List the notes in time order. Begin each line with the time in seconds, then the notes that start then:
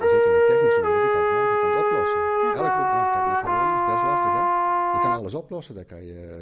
0.00 A#4
0.83 G#4
2.58 F#4
3.46 F4